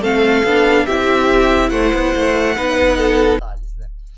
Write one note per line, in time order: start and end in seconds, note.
0.00 0.42 A3
0.00 0.43 C4
0.00 0.85 A4
0.00 0.86 F5
0.44 0.86 B3
0.44 0.89 D4
0.85 1.71 C4
0.85 2.55 E4
0.85 1.70 G4
0.85 1.69 E5
1.69 1.92 A3
1.69 2.55 C5
1.69 3.38 F#5
1.93 2.14 B3
2.15 2.57 A3
2.55 3.39 B3
2.55 3.39 D#4
2.55 2.97 B4
2.97 3.39 A4